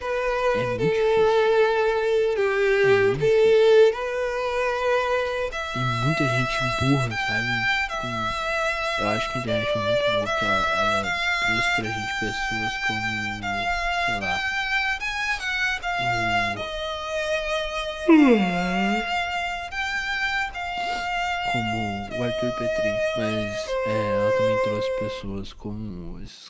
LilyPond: \new Staff \with { instrumentName = "violin" } { \time 4/4 \tempo 4 = 76 b'4 a'2 g'4 | a'4 b'2 e''4~ | e''4 g''4 e''2 | d''4 e''4 f''4 g''4~ |
g''4 f''4 g''4 gis''8 fis''8 | f''4 dis''2 f''4~ | f''4 g''4 f''2 | dis''2 c''2 | }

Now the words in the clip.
É muito difícil. É muito difícil. Tem muita gente burra, sabe? Com. Eu acho que a internet foi muito boa porque ela, ela trouxe pra gente pessoas como. Sei lá o como o Arthur Petri, mas é, ela também trouxe pessoas como esses